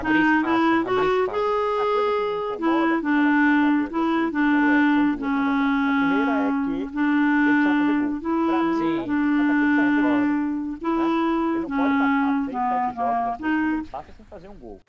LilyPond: \new Staff \with { instrumentName = "clarinet" } { \time 4/4 \tempo 4 = 139 dis'4 e'4 fis'4 gis'4~ | gis'2 e'4 d'4~ | d'4 e'4 d'2 | cis'1 |
d'2. e'4~ | e'4 d'2.~ | d'4 e'2 cis'4~ | cis'4 b4 ais4 dis'4 | }